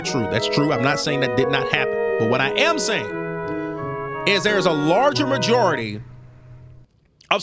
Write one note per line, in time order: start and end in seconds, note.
0.00 0.35 F#3
0.00 0.71 D#4
0.00 0.38 A#4
0.00 0.34 F#5
0.35 0.69 G#3
0.35 0.70 B4
0.35 1.04 E5
0.70 1.04 A#3
0.70 1.06 C#4
0.70 1.04 C#5
1.04 1.38 B3
1.04 1.73 B3
1.04 1.38 F#4
1.04 1.40 D#5
1.39 1.72 A#3
1.39 1.70 G#4
1.39 1.73 C#5
1.70 2.06 G#3
1.70 2.41 A#3
1.70 2.38 A#4
1.70 2.41 D#5
2.06 2.40 G3
2.41 2.75 G#3
2.41 3.08 D#4
2.41 4.45 G#4
2.41 3.76 B4
2.75 3.08 F#3
3.08 3.42 E3
3.08 4.11 E4
3.45 3.79 D#3
3.76 4.46 C#3
3.76 4.44 C#5
4.11 4.45 D#4
4.45 5.12 F#3
4.45 5.14 C#4
4.45 5.81 F#4
4.45 5.13 A#4
5.12 5.81 B2
5.12 5.85 D#4
5.12 5.82 B4